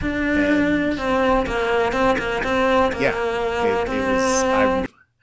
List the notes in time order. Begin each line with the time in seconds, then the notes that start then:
0.01 D4
0.97 C4
1.46 A#3
1.92 C4
2.18 A#3
2.43 C4
2.92 A#3
3.86 C4